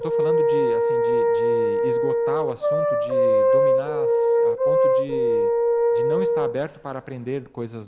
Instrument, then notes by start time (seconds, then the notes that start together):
horn
0.00 A#4
2.60 D5
3.09 C5
3.84 A#4
4.57 C5
5.08 A#4